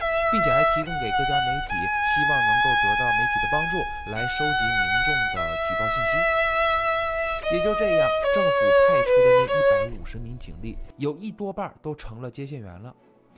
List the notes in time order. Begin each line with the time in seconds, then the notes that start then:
0.00 E5
0.86 F#5
1.68 G#5
4.15 F#5
5.36 E5
7.42 D#5
8.23 C#5
9.06 B4
9.47 C#5